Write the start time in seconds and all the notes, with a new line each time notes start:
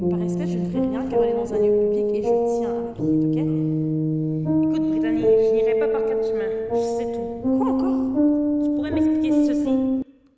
0.00 F3
0.73 C4
1.11 A#3
1.51 G#3
2.23 A#3
2.98 D#3
4.44 D#4
5.21 A3
6.69 A#3
7.43 C4
8.14 D4
8.91 D#4
9.28 D4
9.64 C4